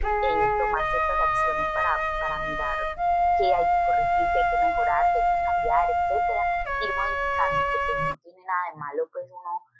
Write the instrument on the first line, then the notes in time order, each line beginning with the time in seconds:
flute
0.02 G#4
0.76 D#5
2.96 F5
6.65 C#5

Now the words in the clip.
eh, tomar ciertas acciones para, para mirar qué hay que corregir, qué hay que mejorar, qué hay que cambiar, etcétera, ir modificando que pues no tiene nada de malo pues uno